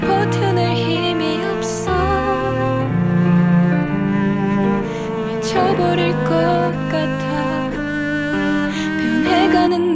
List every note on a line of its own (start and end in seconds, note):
0.00 0.97 A#3
0.97 1.94 A3
1.96 2.90 C4
2.90 3.87 F3
3.90 4.84 G3
4.84 5.79 A3
5.79 6.73 B3
6.73 7.70 C4
7.75 8.72 D4
8.72 9.68 D#4